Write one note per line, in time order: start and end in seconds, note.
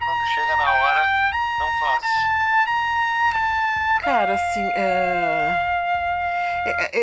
0.00 0.66 A#5
0.66 1.32 G5
1.32 1.99 A#5
2.02 2.66 A5
2.66 3.33 A#5
3.33 4.00 A5
4.02 6.88 F5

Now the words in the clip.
quando chega na hora, não faz. Cara, assim, é... É,